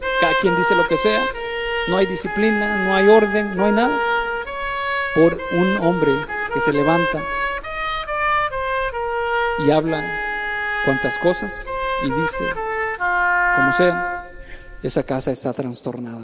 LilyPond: \new Staff \with { instrumentName = "oboe" } { \time 4/4 \tempo 4 = 134 c''4 ais'4 c''4 ais'4~ | ais'4 gis'2. | ais'2 cis''2 | c''4 ais'4 gis'8 ais'8 c''4 |
cis''4 dis''4 d''4 c''4 | ais'2 gis'2~ | gis'2 c''4 ais'8 c''8 | a'4 f'2. | }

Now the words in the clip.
Cada quien dice lo que sea. No hay disciplina, no hay orden, no hay nada por un hombre que se levanta y habla cuantas cosas y dice, como sea, esa casa está trastornada.